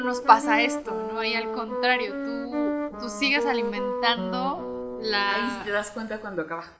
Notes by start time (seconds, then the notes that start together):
0.00 B3
0.24 C#4
0.41 D4
0.85 A3
1.66 B3
2.06 C#4
2.51 D4
2.91 G#3
3.34 A#3
3.73 B3
4.15 F#3
4.54 B2